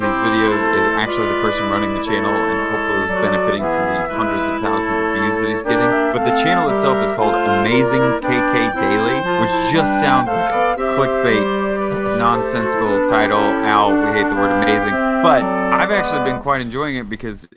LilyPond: <<
  \new Staff \with { instrumentName = "flute" } { \time 4/4 \tempo 4 = 117 c''2 d''2 | cis''2 d''4 e''4~ | e''4 cis''2 d''8 e''8 | f''4 e''4 f''4 d''4 |
g''2 a''4 g''4 | f''4 e''4 d''2 | c''4 b'4 a'2 | f''4 e''4 d''2 | }
  \new Staff \with { instrumentName = "oboe" } { \time 4/4 g'4 a'4 b'2 | a'2. gis'4 | b'4 a'2 g'4 | a'4 ais'4 c''4 ais'4 |
d''4 c''2 b'4 | c''8 d''8 e''8 c''4. b'4 | a'4. g'4. fis'4 | g'2 a'4 b'4 | }
  \new Staff \with { instrumentName = "clarinet" } { \time 4/4 e'2 f'4 e'4~ | e'2 fis'4 b4 | e'2. d'4 | c'4 g'4 f'4. e'8 |
d'4 e'4 f'8 e'8 d'4 | a'4 g'2.~ | g'8 fis'16 e'16 d'4 e'4 d'4~ | d'4 c'2 b4 | }
  \new Staff \with { instrumentName = "bassoon" } { \time 4/4 c'4 a4 gis2 | a4 gis4 fis4 e4 | gis4 a2 ais4 | a4 g4 a4 ais4 |
b4 c'4 f4 g4 | a8 b8 c'4 g2 | a4 b4 cis'4 d'4 | b4 c'4 fis4 gis4 | }
>>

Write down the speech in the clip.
these videos is actually the person running the channel, and hopefully is benefiting from the hundreds of thousands of views that he's getting. But the channel itself is called Amazing KK Daily, which just sounds like a clickbait nonsensical title. Al, we hate the word amazing. But I've actually been quite enjoying it because